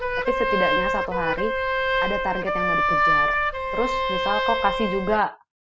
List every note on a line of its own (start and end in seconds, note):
0.00 0.25 B4
0.25 1.07 C5
1.10 1.36 B4
1.36 2.45 C5
2.45 3.53 D5
3.53 5.18 C5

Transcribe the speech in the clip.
Tapi setidaknya satu hari ada target yang mau dikejar. Terus misal kau kasih juga